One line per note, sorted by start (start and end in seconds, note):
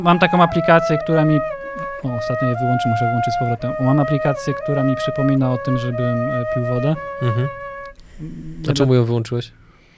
0.00 0.48 G#5
0.48 0.99 E5
0.99 1.50 D#5
1.50 2.01 C#5
2.04 2.54 D#5
2.54 3.57 F5
3.59 4.35 D#5
4.35 4.60 C#5
4.60 5.38 D#5
5.40 5.90 C#5
5.90 6.93 D#5
6.93 7.96 C#5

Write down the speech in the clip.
Mam taką aplikację, która mi. O, ostatnio je wyłączę, muszę włączyć z powrotem. Mam aplikację, która mi przypomina o tym, żebym e, pił wodę. Mhm. A Nie czemu ją wyłączyłeś?